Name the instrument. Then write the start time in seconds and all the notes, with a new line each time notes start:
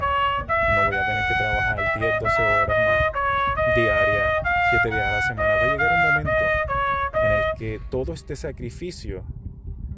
trumpet
0.00 C#5
0.48 E5
0.91 F#5
1.77 E5
2.00 D#5
2.24 E5
2.68 D#5
3.13 C#5
3.56 D#5
4.43 F5
4.89 F#5
5.37 D#5
5.78 F5
6.24 D#5
6.67 C#5
7.13 D#5